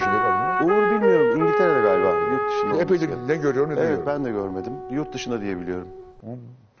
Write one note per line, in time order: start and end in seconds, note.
0.00 0.67 F#4
0.67 1.01 G#4
1.01 1.36 A#4
1.39 2.77 G#4
2.77 6.20 F#4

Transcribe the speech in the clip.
şimdi? Abi, ne? Uğur bilmiyorum İngiltere'de galiba yurt dışında gerekiyor. ne görüyorum ne Evet duyuyorum. ben de görmedim. Yurt dışında diye biliyorum.